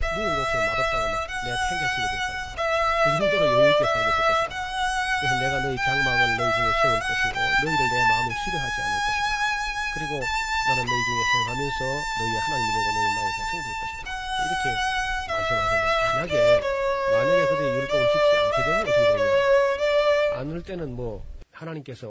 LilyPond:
\new Staff \with { instrumentName = "violin" } { \time 4/4 \tempo 4 = 94 e''2 fis''2 | e''4 d''4 e''4 fis''4~ | fis''4 g''4 e''4 fis''8 g''8 | a''4 gis''2. |
a''4 b''4 a''2~ | a''2 fis''2 | e''4. d''8 cis''2 | d''4 e''8 d''8 cis''4 d''4 | }